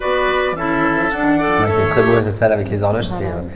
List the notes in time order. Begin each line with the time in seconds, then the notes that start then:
0.00 B3 F#4 B4 D5
0.56 C#4 E4 A4 E5
1.10 D4 F#5
1.38 A4 D5
1.65 A3 C#5 E5
1.94 G4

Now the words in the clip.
comme des horloges par exemple. Ouais, c'est très beau cette salle avec les horloges, c'est